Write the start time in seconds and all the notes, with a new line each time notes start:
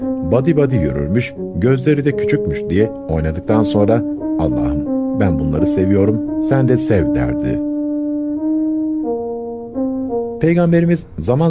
0.00 C4
0.69 C#4
1.36 F#3
2.10 G#3
2.77 C#4
3.47 D4
4.20 D#4
4.50 D4
4.85 C4
5.57 D4
6.27 D#4
6.98 D4
8.36 D#4
9.03 A#3
9.74 C4
10.08 A#3